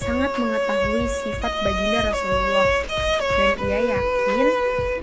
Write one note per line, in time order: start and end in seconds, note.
0.00 1.41 C#5
1.41 2.12 D#5
2.12 2.84 C#5
2.89 3.19 D#5
3.19 3.55 C#5
3.57 5.00 B4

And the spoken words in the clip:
sangat mengetahui sifat baginda Rasulullah dan ia yakin